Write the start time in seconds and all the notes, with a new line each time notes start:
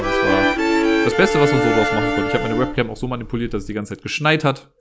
0.00 E4 G4 B4 G5
0.27 D4
0.54 C#4 E4 A4 A5
0.83 G5
1.10 D4 F5